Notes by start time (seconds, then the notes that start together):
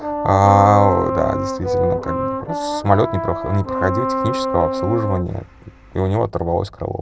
0.00 D4
0.41 C4
1.61 B3
2.03 C4
2.44 D4
2.84 E4
3.64 C4